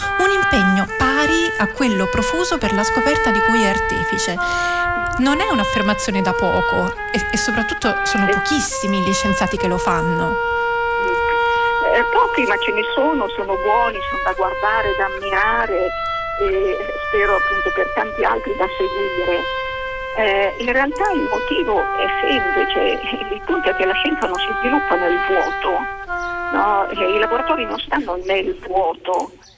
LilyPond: \new Staff \with { instrumentName = "oboe" } { \time 4/4 \tempo 4 = 69 g'4 a'4 b'4 a'4~ | a'4 f'4 c''4 ais'4 | gis'4 g'4 c''4 ais'4~ | ais'2.~ ais'8 c''8 |
cis''8 c''4 d''8 e''4 d''4~ | d''4 c''2. | b'4 g'2 fis'4 | g'2 f'4 e'4 | }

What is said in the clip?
un impegno pari a quello profuso per la scoperta di cui è artefice. Non è un'affermazione da poco e, e soprattutto sono pochissimi gli scienziati che lo fanno. Eh, pochi, ma ce ne sono, sono buoni, sono da guardare, da ammirare e spero appunto per tanti altri da seguire. Eh, in realtà il motivo è semplice, il punto è che la scienza non si sviluppa nel vuoto, no? eh, i laboratori non stanno nel vuoto,